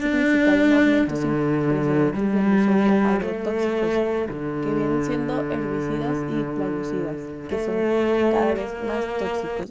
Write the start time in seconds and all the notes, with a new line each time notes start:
0.00 D4
1.07 D3
2.13 G3
3.20 A3
4.29 D3
7.50 A3
8.56 A#3